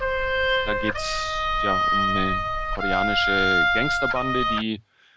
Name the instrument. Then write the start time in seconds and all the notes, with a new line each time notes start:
oboe
0.00 C5
0.94 D#5
2.79 F5
4.15 D#5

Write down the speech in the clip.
Da geht es ja um eine koreanische Gangsterbande, die